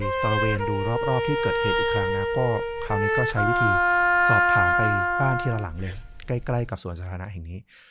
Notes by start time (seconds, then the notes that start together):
0.00 C5
0.59 A#4
2.88 A4
3.35 F4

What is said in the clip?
ตระเวนดูรอบๆ ที่เกิดเหตุอีกครั้งนะ ก็คราวนี้ก็ใช้วิธีสอบถามไปบ้านทีละหลังเลยใกล้ๆกับสวนสาธารณะแห่งนี้